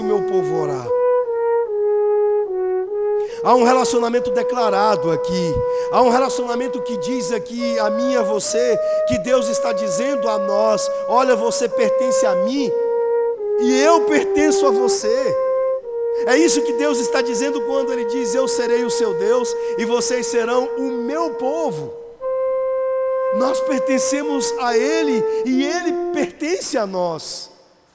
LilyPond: \new Staff \with { instrumentName = "horn" } { \time 4/4 \tempo 4 = 73 fis'4 b'8 ais'8 gis'4 fis'8 gis'8 | ais'4 b'2.~ | b'4~ b'16 cis''4 dis''4 cis''8.~ | cis''2~ cis''16 c''4 ais'8.~ |
ais'16 gis'4 g'4 c''4 ais'8.~ | ais'1~ | ais'2. c''4~ | c''4. ais'8 a'4 f'4 | }